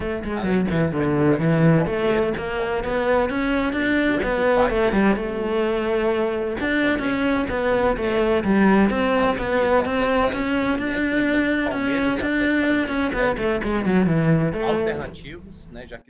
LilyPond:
\new Staff \with { instrumentName = "cello" } { \time 4/4 \tempo 4 = 128 a8 gis8 fis8 e8 d4 e4 | a4 ais4 b4 cis'4 | d'4 b4 a8 g8 a4~ | a2 d'4 cis'4 |
b4 a4 g4 c'4 | b4 c'4 cis'4 d'4~ | d'4 cis'4 d'4. cis'8 | b8 a8 gis8 fis8 e4 a4 | }